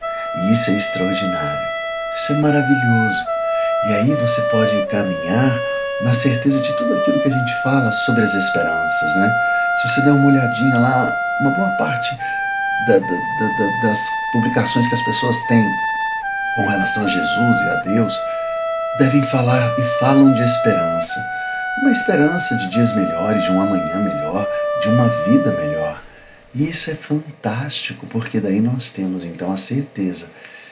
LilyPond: \new Staff \with { instrumentName = "clarinet" } { \time 4/4 \tempo 4 = 74 e''2. fis''4 | e''4 d''4 cis''2 | d''4 f''2.~ | f''2. g''4 |
a''2 ais''4 a''4 | g''4 f''4 e''2 | d''4 e''4 fis''2 | e''2 d''2 | }